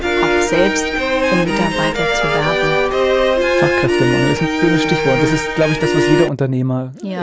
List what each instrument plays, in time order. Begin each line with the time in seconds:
0.00 cello D4, viola F4, violin A#4 F5
0.46 cello D#4, viola D#4, violin G5
0.97 cello C4, violin C5
1.21 violin G#5
1.45 cello G3, violin A#4 A#5
1.70 cello G#3, violin C5
1.91 cello A#3, viola A#4, violin D5 F5
2.19 viola G#4
2.41 cello B3, viola G4, violin G5
2.90 cello C4, violin C5 D#5
3.35 viola F4, cello F4, violin G#5
3.87 cello D4, violin A#4 A#5
4.36 viola D#4, cello D#4, violin G5
4.84 cello D#3
5.34 cello D#4
5.60 violin G#5
5.78 cello D4, viola F4, violin A#5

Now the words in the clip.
auch selbst, um Mitarbeiter zu werben. Fachkräftemangel ist ein schönes Stichwort. Das ist, glaube ich, das, was jeder Unternehmer ja.